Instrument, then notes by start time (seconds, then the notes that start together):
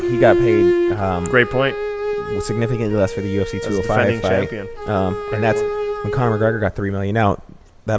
viola
0.00 F4
0.98 G#4
2.89 A#4
4.76 G#4